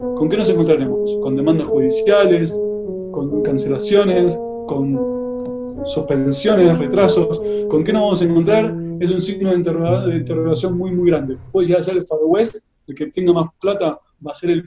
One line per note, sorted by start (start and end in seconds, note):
0.00 0.40 B3
0.40 0.81 A3
0.82 1.64 G#3
1.66 2.48 A3
2.48 2.84 G#3
2.84 3.25 F#3
3.30 4.09 G#3
4.09 4.92 A#3
4.92 5.75 B3
5.76 6.59 C#4
6.59 7.00 B3
7.00 7.38 A3
7.38 7.79 G#3
7.84 8.22 F#3
8.22 9.03 E3
9.03 9.85 F#3
9.86 10.68 B2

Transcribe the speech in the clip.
¿Con qué nos encontraremos? ¿Con demandas judiciales? ¿Con cancelaciones? ¿Con suspensiones, retrasos? ¿Con qué nos vamos a encontrar? Es un signo de, interrogación muy, muy grande. Puede ya ser el Far West, el que tenga más plata va a ser el